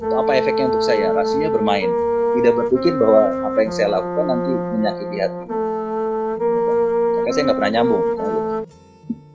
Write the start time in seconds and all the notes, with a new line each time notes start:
0.00 A3
1.79 A#3
2.73 C4
3.64 F3
5.47 A3
6.38 A#3
7.27 C4
7.74 A#3
8.16 A3